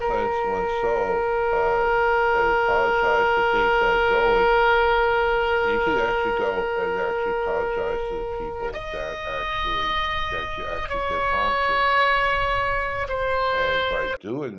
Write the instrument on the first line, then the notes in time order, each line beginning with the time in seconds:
oboe
0.00 A#4
8.73 D#5
10.88 C#5
13.08 C5